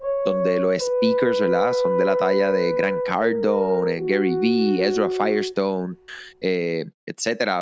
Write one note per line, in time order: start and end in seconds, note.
0.00 0.79 C#5
0.79 3.16 B4
3.20 3.97 A#4
3.97 5.55 F#4